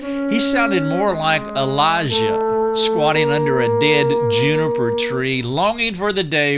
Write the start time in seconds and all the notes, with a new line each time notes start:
0.00 C#4
1.06 G#3
2.09 A3
3.11 A#3